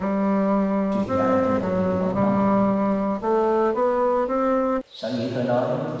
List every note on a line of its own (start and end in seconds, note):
0.00 1.07 G3
1.07 1.60 C4
1.61 2.13 F#3
2.13 3.20 G3
3.21 3.74 A3
3.74 4.27 B3
4.27 4.81 C4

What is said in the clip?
truyền dạy cho dòng thiền quán tâm. Sở dĩ tôi nói